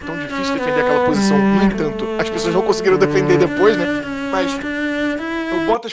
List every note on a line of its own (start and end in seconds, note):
0.01 0.30 D4
0.30 0.58 C#4
0.58 1.13 B3
1.13 1.70 G3
1.73 2.88 A3
2.90 3.47 D3
3.47 4.03 D4
4.03 4.60 C#4
4.62 5.18 D4
5.18 5.75 E4